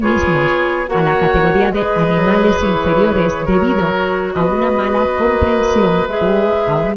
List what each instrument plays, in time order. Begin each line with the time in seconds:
0.01 bassoon B3, clarinet F4, oboe G#4, flute C#5
0.86 bassoon A#3, clarinet F#4, oboe C#5, flute F#5
1.70 bassoon G#3, clarinet G#4, oboe B4, flute D#5
2.16 bassoon F#3
2.60 bassoon E3, flute C#5
3.45 bassoon F#3, clarinet F#4, oboe A#4
4.33 bassoon B3, oboe B4, flute D#5
5.20 bassoon A#3
6.07 bassoon G#3, clarinet G#4, flute E5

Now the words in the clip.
mismos a la categoría de animales inferiores debido una mala comprensión o a un